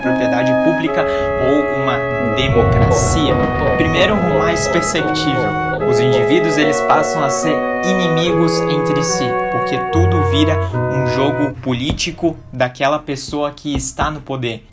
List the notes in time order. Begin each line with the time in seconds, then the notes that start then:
0.00 C4 D#4 D#5 G#5
0.82 C#4 G#4 C#5 E5
2.50 A#3 F#4
3.30 B3 B4 D#5
4.12 G#3 G#4 E5
4.95 D#3 F#4 F#5
5.78 G#3 G#4 E5
6.59 A#3 F#4 C#5
7.41 B3 D#5
7.84 B4
8.24 E3 G#4 C#5
9.08 F#3 F#4
9.88 F#2 A#4
10.30 E4
10.70 B2 D#4 F#4 B4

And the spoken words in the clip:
propriedade pública ou uma democracia. Primeiro, o mais perceptível. Os indivíduos eles passam a ser inimigos entre si, porque tudo vira um jogo político daquela pessoa que está no poder.